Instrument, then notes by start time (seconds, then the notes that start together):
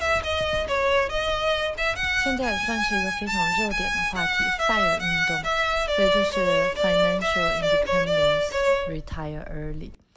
violin
0.00 E5
0.23 D#5
0.68 C#5
1.09 D#5
1.77 E5
1.95 F#5
2.42 G#5
3.26 A5
3.70 G#5
4.15 F#5
4.58 E5
4.99 F#5
5.44 E5
5.87 D5
6.31 C#5
6.75 D5
7.21 E5
7.61 D5
7.86 C#5
8.06 D5
8.51 C#5